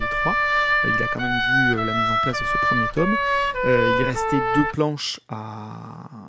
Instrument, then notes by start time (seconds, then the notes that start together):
oboe
0.00 D5
1.17 F#5
1.76 E5
2.32 D5
2.96 C#5
3.54 B4
4.14 A4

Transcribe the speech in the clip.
et 3. Euh, il a quand même vu euh, la mise en place de ce premier tome. Il est resté deux planches à,